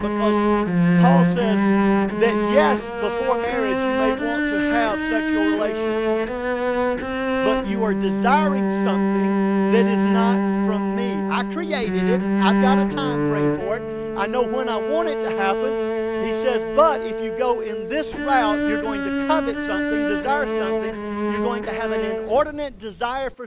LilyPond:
\new Staff \with { instrumentName = "cello" } { \time 4/4 \tempo 4 = 86 gis4 f4 g4 gis4 | ais4 c'4 d'4 dis'4 | a4 b4 c'4 g4~ | g1~ |
g4 fis8 g4 d4 a8~ | a1~ | a2 d'4 cis'4 | d'4 a4 gis4 a4 | }